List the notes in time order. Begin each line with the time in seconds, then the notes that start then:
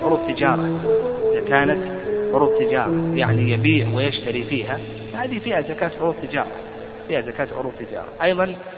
0.00 E4
0.39 E3
0.83 A3
1.01 B3
1.19 A3
1.39 G#3
1.64 F#3
2.04 G#3
2.42 A3
2.85 E3
3.24 A2
4.05 A3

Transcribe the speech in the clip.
عروض تجارة. إذا كانت عروض تجارة يعني يبيع ويشتري فيها هذه فيها زكاة عروض تجارة فيها زكاة عروض تجارة. أيضا